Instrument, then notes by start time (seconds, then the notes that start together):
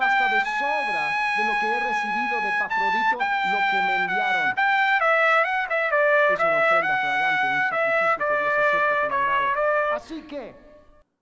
trumpet
0.00 G5
0.44 G#5
2.69 A5
3.19 G5
4.08 F#5
4.56 G5
5.00 E5
5.44 F#5
5.69 E5
5.91 D5
6.38 E5
6.82 F#5
7.71 E5
8.19 D5
9.10 C#5
9.55 D5